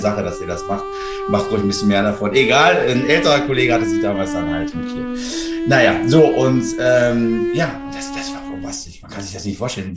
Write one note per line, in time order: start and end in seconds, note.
0.00 2.32 G4
2.32 2.91 A4
2.92 3.51 D4
3.55 4.12 E4
4.12 4.71 D4
4.72 5.31 B3
5.31 7.07 E4
7.07 7.63 F4
7.63 8.80 C#4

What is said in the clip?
Sache, dass ihr das macht. Macht ruhig ein bisschen mehr davon. Egal, ein älterer Kollege hatte sich damals dann halt mokiert. Naja, so und ähm, ja, das, das war bombastisch. Man kann sich das nicht vorstellen.